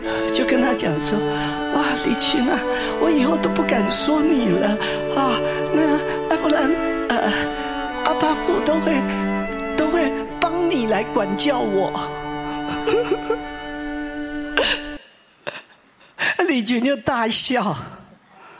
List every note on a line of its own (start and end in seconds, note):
0.00 0.79 A3
0.00 0.80 E4
0.00 2.39 A4
0.00 0.79 C#5
0.79 1.58 D3
0.79 3.95 D4
0.79 3.16 F#5
1.58 1.97 D4
1.99 2.38 C#4
2.38 2.78 B3
2.38 3.97 B4
2.78 3.17 A3
3.16 3.96 G3
3.16 4.34 E5
3.95 4.76 A3
3.95 4.74 C#4
3.95 7.91 A4
4.37 6.33 D5
4.75 6.32 D3
4.75 6.30 F#4
6.30 7.11 C#4
6.30 7.09 E4
6.30 7.10 E5
7.09 9.46 D4
7.09 7.51 D4
7.09 8.68 F#5
7.53 7.89 C#4
7.89 8.29 B3
7.89 9.46 B4
8.31 8.70 A3
8.68 9.46 G3
8.68 10.25 E5
9.46 10.25 A3
9.46 10.27 C#4
9.46 14.97 A4
10.28 13.42 D3
10.28 14.97 D4
10.28 14.97 F#5
13.42 14.97 D4